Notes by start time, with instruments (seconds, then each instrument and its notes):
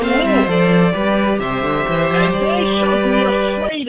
0.00 cello A3, viola C4, violin C5 F5
0.24 cello G3, violin E5
0.47 cello F3, viola A4, violin D5
0.92 cello G3, viola G4, violin B4
1.39 cello C3, violin C5 E5
1.62 cello D3
1.87 cello E3
2.10 cello F3
2.31 cello G3, violin D5
2.76 violin B4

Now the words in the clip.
Lord, and they shall be afraid